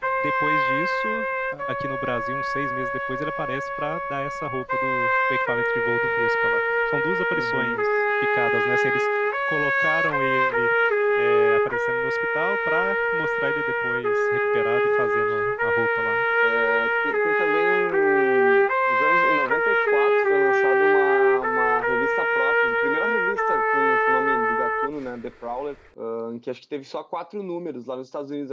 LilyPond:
\new Staff \with { instrumentName = "trumpet" } { \time 4/4 \tempo 4 = 77 c''2 cis''2~ | cis''2 c''4 ais'4~ | ais'2 gis'2 | cis''4 c''8 ais'8 gis'4 ais'4~ |
ais'2 gis'2 | ais'2 gis'4 g'4 | c''4 ais'8 gis'8 g'4. a'8 | ais'2 a'2 | }